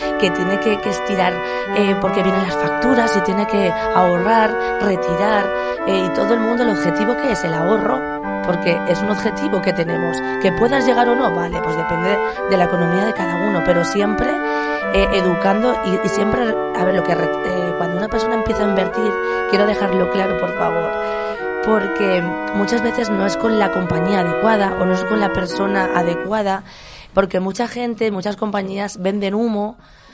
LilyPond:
<<
  \new Staff \with { instrumentName = "clarinet" } { \time 4/4 \tempo 4 = 73 d''2~ d''8 e''8 fis''4 | e''4 fis''4 d''4 e''4 | fis''2 g''2 | a''4 g''4 fis''4 g''4 |
a''8 g''8 fis''4 e''2 | d''2 e''4 fis''4 | dis''4 e''4 fis''2 | e''4 dis''4 cis''4 b'4 | }
  \new Staff \with { instrumentName = "trumpet" } { \time 4/4 a'4 b'4. cis''8 d''4 | cis''2 b'4 a'4~ | a'2 b'2 | g'2 c''4 d''4 |
e''4 d''2 cis''4 | a'2 cis''8 b'8 cis''4 | b'2 ais'4 b'4~ | b'8 ais'8 b'4 ais'4 fis'4 | }
  \new Staff \with { instrumentName = "saxophone" } { \time 4/4 fis'2 g'4 a'4~ | a'4 fis'2 e'4 | d'1 | c'4 d'4 a'4 g'8 fis'8 |
e'4 fis'8 a'8 b'4 a'8 g'8 | fis'2 a'8 g'8 fis'4~ | fis'4 gis'4 fis'8 e'8 dis'4 | e'4 fis'4. e'8 dis'4 | }
  \new Staff \with { instrumentName = "bassoon" } { \time 4/4 d'4 b4 g4 d4 | a4 ais4 b4 cis'4 | d'4 d4 g2 | c4 b4 a4 b4 |
cis'4 d'4 g4 a4 | d2 a4 ais4 | b4 gis4 dis4 gis4 | cis4 dis8 e8 fis4 b,4 | }
>>